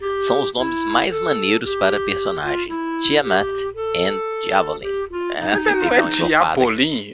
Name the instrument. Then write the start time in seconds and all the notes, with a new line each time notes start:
clarinet
0.00 G4
0.57 E4
1.07 A4
1.64 G4
2.42 F4
2.67 E4
3.20 G4
3.74 A4
4.81 G4
5.10 F4
5.37 D#4